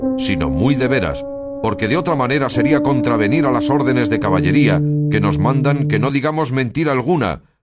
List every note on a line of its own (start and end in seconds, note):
0.00 0.83 C4
0.83 2.52 C#4
2.54 4.21 D4
4.21 6.10 D3